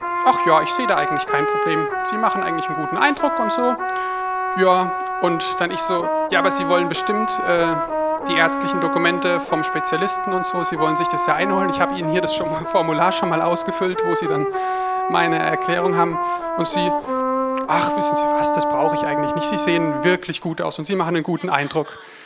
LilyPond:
\new Staff \with { instrumentName = "trombone" } { \time 4/4 \tempo 4 = 95 f'4. fis'8 gis'4 fis'4~ | fis'4 e'4 fis'2~ | fis'4 e'8 dis'8 cis'4 fis'4 | e'8 dis'8 cis'2 fis'4~ |
fis'4 f'4 cis'4 dis'4 | e'2 a'8 g'8 fis'4~ | fis'4 g'8 f'8 e'8 d'8 c'4 | d'1 | }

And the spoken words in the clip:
ach ja, ich sehe da eigentlich kein Problem. Sie machen eigentlich einen guten Eindruck und so. Ja, und dann ich so, ja, aber Sie wollen bestimmt äh, die ärztlichen Dokumente vom Spezialisten und so, Sie wollen sich das ja einholen. Ich habe Ihnen hier das schon, Formular schon mal ausgefüllt, wo Sie dann meine Erklärung haben. Und Sie, ach, wissen Sie was, das brauche ich eigentlich nicht. Sie sehen wirklich gut aus und Sie machen einen guten Eindruck.